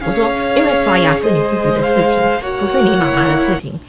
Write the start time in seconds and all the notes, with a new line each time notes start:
0.00 C#4 G#4 C#5 F5
1.21 G#3 C5 D#5
1.82 F5
2.40 A#3 F#4 C#5 F#5
3.00 E4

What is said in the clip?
我说，因为刷牙是你自己的事情，不是你妈妈的事情。